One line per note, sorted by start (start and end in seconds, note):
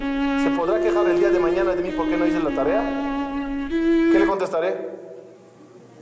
0.00 0.62 C#4
0.63 1.86 F4
1.87 2.47 D#4
2.47 3.70 C#4
3.70 4.32 E4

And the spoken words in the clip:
¿se podrá quejar el día de mañana de mí porque no hice la tarea? ¿Qué le contestaré?